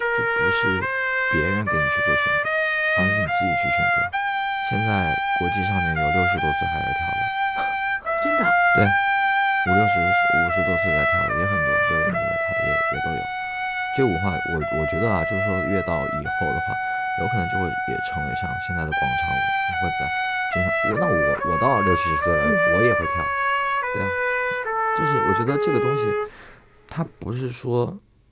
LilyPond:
\new Staff \with { instrumentName = "trumpet" } { \time 4/4 \tempo 4 = 73 ais'4 c''4 d''4 dis''4 | f''4 g''2~ g''16 f''8 g''16~ | g''4.~ g''16 e''8 f''8 g''4 f''16~ | f''8. e''4 d''4 e''4 fis''16~ |
fis''4.~ fis''16 e''2 fis''16~ | fis''2. g''4 | fis''4 e''8 d''8 cis''4 d''4 | cis''4 b'4 a'4 gis'4 | }